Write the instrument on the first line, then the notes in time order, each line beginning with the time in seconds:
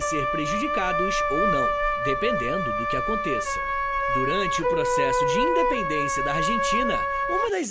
flute
0.00 D5
3.45 C#5
4.62 B4
5.73 C#5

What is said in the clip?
ser prejudicados ou não, dependendo do que aconteça. Durante o processo de independência da Argentina, uma das